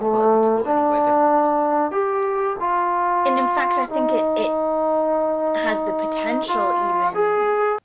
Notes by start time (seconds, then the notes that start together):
0.00 A3
0.65 D4
1.91 G4
2.59 F4
3.89 D#4
6.47 F4
7.14 G#4